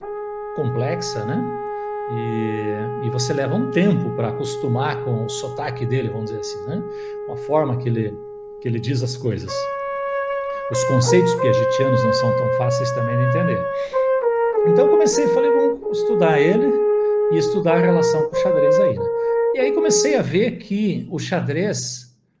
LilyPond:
\new Staff \with { instrumentName = "horn" } { \time 4/4 \tempo 4 = 95 gis'1~ | gis'1~ | gis'1~ | gis'2. cis''4~ |
cis''4 c''8 ais'8 c''2 | cis''2 c''8 ais'8 gis'4 | ais'4 gis'2. | ais'4 c''4 ais'4 gis'4 | }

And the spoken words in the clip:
complexa, né? E, e você leva um tempo para acostumar com o sotaque dele, vamos dizer assim, né? Com a forma que ele, que ele diz as coisas. Os conceitos piagetianos não são tão fáceis também de entender. Então comecei, falei, vamos estudar ele e estudar a relação com o xadrez aí, né? E aí comecei a ver que o xadrez